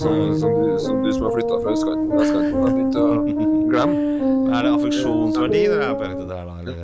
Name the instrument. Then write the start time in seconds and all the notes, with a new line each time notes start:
tuba
0.00 D#3
0.41 A#3
0.84 C4
1.24 A#3
1.65 D#4
2.10 D4
2.52 C4
2.94 D4
3.36 D#4
3.78 D4
4.19 C4
4.61 D4
5.03 D#4
5.47 G#3
5.86 C#4